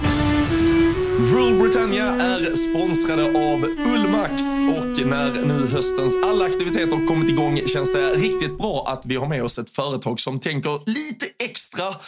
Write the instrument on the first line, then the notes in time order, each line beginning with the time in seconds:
viola
0.00 D4
0.49 E4
0.94 F#4
1.88 B3
2.37 E4
3.76 D4
4.28 C#4
4.75 B3
5.69 F#4
6.67 E4
7.60 F#4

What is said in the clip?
Rule Britannia är sponsrade av Ullmax och när nu höstens alla aktiviteter kommit igång känns det riktigt bra att vi har med oss ett företag som tänker lite extra